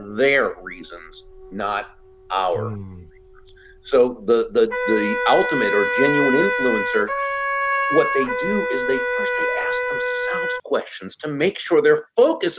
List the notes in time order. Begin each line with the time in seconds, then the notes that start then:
0.00 F#4
4.70 B4
7.07 C#5
8.27 B4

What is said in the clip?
their reasons, not our mm. reasons. So the the the ultimate or genuine influencer what they do is they first they ask themselves questions to make sure their focus